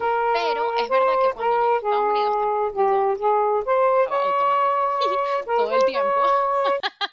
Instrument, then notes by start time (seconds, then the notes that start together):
saxophone
0.00 A#4
0.88 C5
1.38 A#4
1.81 G#4
2.72 G4
3.18 G#4
3.65 C5
4.08 C#5
5.46 A#4
5.69 C5
5.91 C#5